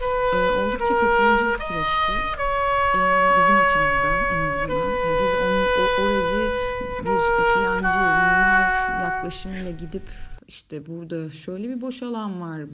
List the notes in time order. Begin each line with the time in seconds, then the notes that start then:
0.00 B4
0.79 A#4
1.59 D#5
2.37 C#5
4.68 B4
7.04 A#4
7.81 F#4